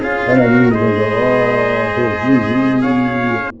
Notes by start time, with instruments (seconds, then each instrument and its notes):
0.00 tuba C#4, cello F4, trumpet G#4 F5
0.38 cello F#4, trumpet A#4
0.68 tuba G#3, cello G#4, trumpet C5 D#5
2.81 tuba C#4, trumpet C#5 F5